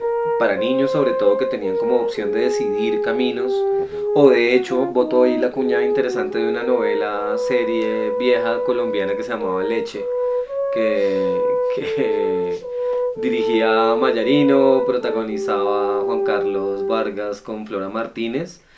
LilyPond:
\new Staff \with { instrumentName = "horn" } { \time 4/4 \tempo 4 = 112 ais'4 c''2 ais'4 | gis'2~ gis'16 g'4 gis'8.~ | gis'16 fis'8 f'8 dis'4 gis'4 fis'8 gis'16~ | gis'16 ais'4 b'2~ b'8.~ |
b'4. ais'4 b'4 cis''8~ | cis''8 b'4. a'4. b'8~ | b'8 a'2 b'4. | a'8 g'2.~ g'8 | }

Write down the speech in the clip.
para niños sobre todo que tenían como opción de decidir caminos. O de hecho, votó ahí la cuñada interesante de una novela, serie vieja colombiana que se llamaba Leche, que, que dirigía Mayarino, protagonizaba Juan Carlos Vargas con Flora Martínez,